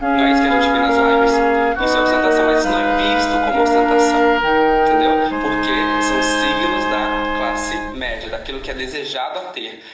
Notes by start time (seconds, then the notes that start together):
0.00 C#4 G#4 F5
0.47 B3
0.87 A#3 A#4
1.31 G#4
1.74 B3 D#4 F#4 D#5
2.22 A#3
2.63 G#3 B4 F5
3.52 A#3 D4 A#4
4.42 D#3 D#4 G5
5.30 G#3 C5 G#5